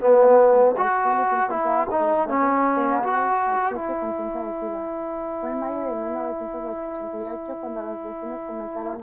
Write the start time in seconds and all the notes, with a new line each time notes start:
0.00 B3
0.77 F#4
1.50 E4
1.90 D#4
2.28 C#4
3.03 F#4
3.74 E4